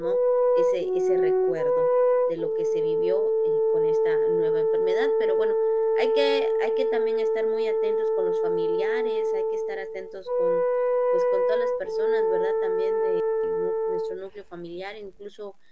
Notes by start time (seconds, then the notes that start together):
0.00 B4
0.78 F#4
1.55 B4
2.37 A4
10.25 B4
11.84 A4